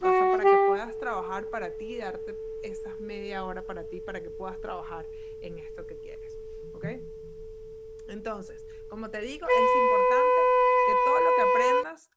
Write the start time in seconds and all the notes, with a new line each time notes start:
0.01 F#4
0.39 G4
0.79 A4
9.46 B4